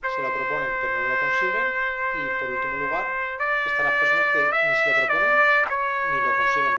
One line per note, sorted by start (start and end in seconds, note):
0.03 3.39 C5
3.39 4.52 D5
4.52 5.08 E5
5.08 5.65 D5
5.69 6.77 C#5